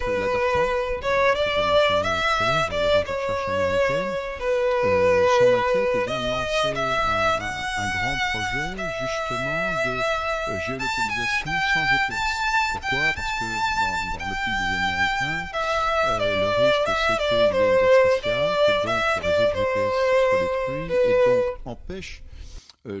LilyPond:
\new Staff \with { instrumentName = "violin" } { \time 4/4 \tempo 4 = 89 b'4. cis''8 d''4 e''4 | d''8 cis''2 b'4.~ | b'4 dis''4 e''4 fis''4~ | fis''4 e''2. |
a''8 gis''8 g''4 a''4 g''8 a''8~ | a''4 g''2 e''4 | d''4 e''8 d''8 c''4 d''4 | e''8 d''8 c''2 b'4 | }